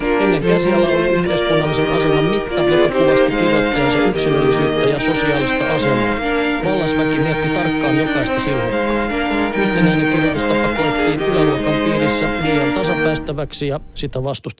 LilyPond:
<<
  \new Staff \with { instrumentName = "violin" } { \time 4/4 \tempo 4 = 145 ais'4 c''2 d''4 | dis''2 d''4 c''4 | f''2 dis''2 | g''2 f''2 |
g''1~ | g''4 f''2 g''4~ | g''4 f''2 dis''4~ | dis''4 f''2 g''4 | }
  \new Staff \with { instrumentName = "violin" } { \time 4/4 f'8 g'8 a'8 ais'8 c''4 ais'4~ | ais'2~ ais'8 gis'8 g'4 | c''4 ais'8 gis'8 g'4. gis'8 | ais'4 c''2 ais'4~ |
ais'1 | c''2 ais'2~ | ais'8 c''16 d''16 c''4 ais'8 gis'8 g'4 | c''2 ais'2 | }
  \new Staff \with { instrumentName = "viola" } { \time 4/4 d'4 f'2. | g'2 f'4 dis'4~ | dis'4 d'4 ais2 | dis'2. d'4 |
dis'1~ | dis'2 d'4 dis'4~ | dis'2 d'4 dis'4~ | dis'2 d'4 ais4 | }
  \new Staff \with { instrumentName = "cello" } { \time 4/4 ais4 f8 g8 a8. f16 ais4 | dis2 ais8 b8 c'8 ais8 | gis4 ais4 dis2 | dis'8 d'8 c'8 ais8 gis4 ais4 |
dis2. dis'8 d'8 | c'8 ais8 gis4 ais8 gis8 g8 f8 | dis4 gis4 ais4 dis4 | gis2 ais4 dis4 | }
>>